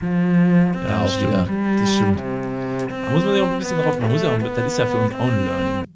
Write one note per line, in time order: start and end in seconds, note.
0.01 0.73 F3
0.73 1.46 C4
1.47 2.16 G3
2.16 2.89 C3
2.90 3.62 C4
3.62 3.99 B3
4.07 4.40 A3
4.40 5.11 B3
5.11 5.84 C4